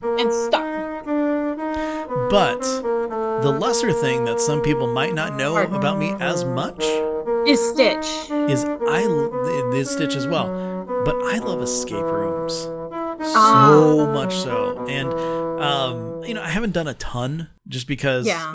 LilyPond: \new Staff \with { instrumentName = "bassoon" } { \time 4/4 \tempo 4 = 116 ais4 dis'4 d'4 dis'4 | b4 c'8 ais8 a4 ais4~ | ais2 gis4 g4 | f4 dis4 ais4 dis'4 |
d'4 ais4 b4 cis'4 | fis4 b4 b,4 e4~ | e4 e'8 dis'8 cis'8 b8 a8 fis8 | b8 b,8 e2. | }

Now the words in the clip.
and Star. But the lesser thing that some people might not know Pardon? about me as much Is Stitch. is I this Stitch as well, but I love escape rooms Ah. so much so, and um, you know, I haven't done a ton just because Yeah.